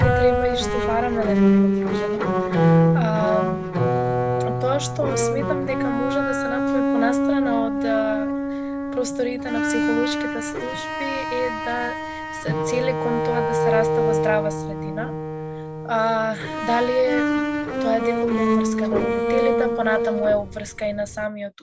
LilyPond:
\new Staff \with { instrumentName = "double bass" } { \time 4/4 \tempo 4 = 95 b4 gis4 g4 gis8 fis8 | e4 fis4 b,2 | ais8 fis8 cis'2.~ | cis'2. d'4~ |
d'8. dis'2. dis16~ | dis1~ | dis2 dis'4 d'4 | c'8 ais8 a4 ais2 | }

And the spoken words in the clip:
ни треба и што бараме да ни биде пружено. А, тоа што сметам дека може да се направи понастрана од просториите на психолошките служби е да се цели кон тоа да се расте во здрава средина. А, дали е тоа е делумно обврска на родителите, понатаму е обврска и на самиот